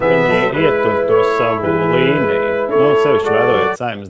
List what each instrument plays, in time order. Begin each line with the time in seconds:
0.00 tuba E3, trombone B3, horn G#4, trumpet E5
0.28 tuba F#3, horn A4
0.53 tuba G#3, trombone E4, trumpet B4, horn B4
1.06 tuba A3, trumpet C#5
1.36 horn A4
1.62 tuba E3, horn G#4, trumpet B4
2.16 tuba G#3, horn B4
2.69 tuba A3, horn A4, trumpet C#5
3.21 tuba G#3, trombone F#4, trumpet D5
3.51 tuba F#3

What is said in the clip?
ka viņi ietur to savu līniju. Mm -hmm. nu, sevišķi vērojot saimnes